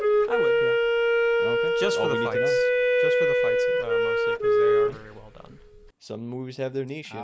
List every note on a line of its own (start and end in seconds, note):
0.00 0.26 G#4
0.28 2.31 A#4
2.31 3.85 B4
3.86 4.37 A#4
4.39 4.91 G#4